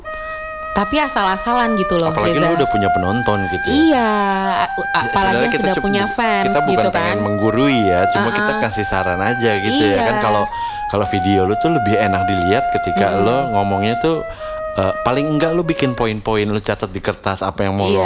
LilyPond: \new Staff \with { instrumentName = "flute" } { \time 4/4 \tempo 4 = 119 dis''2. d''4 | dis''4 f''4 g''2~ | g''8. f''8 g''2~ g''8.~ | g''16 f''4. dis''4. f''8.~ |
f''16 gis''4 g''2~ g''8 gis''16~ | gis''8. ais''8 gis''8 fis''4 f''4~ f''16~ | f''1 | e''8 dis''2~ dis''8 cis''4 | }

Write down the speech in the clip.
tapi asal-asalan gitu loh. apalagi Reza. lu udah punya penonton gitu ya Iya, Ya, apalagi yang sudah punya fans kita bukan gitu kan. pengen menggurui ya cuma kita kasih saran aja gitu ya Iya. kan kalau kalau video lu tuh lebih enak dilihat ketika lo ngomongnya tuh eh, paling enggak lu bikin poin-poin lu catat di kertas apa yang mau lu Iya,